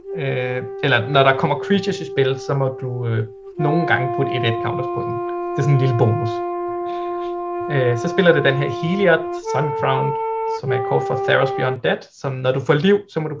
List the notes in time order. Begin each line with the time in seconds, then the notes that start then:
0.00 G4
3.52 F4
9.42 A4
10.63 G4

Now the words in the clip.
øh, eller når der kommer creatures i spil, så må du øh, nogle gange putte et et counters på den. Det er sådan en lille bonus. Øh, så spiller det den her Heliod Suncrown, som er kort for Theros Beyond Dead, som når du får liv, så må du